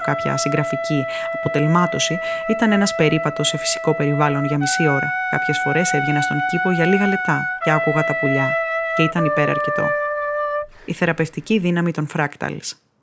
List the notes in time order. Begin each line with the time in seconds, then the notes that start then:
0.00 E5
4.59 F#5
7.60 E5
9.16 D5